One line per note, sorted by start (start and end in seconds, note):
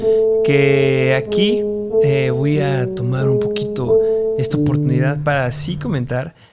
0.00 1.26 A3
1.26 1.90 G#3
1.90 2.54 A3
2.54 3.18 F#3
3.18 3.82 G#3
3.86 4.50 A3
4.50 5.15 D3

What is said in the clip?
que aquí eh, voy a tomar un poquito esta oportunidad para así comentar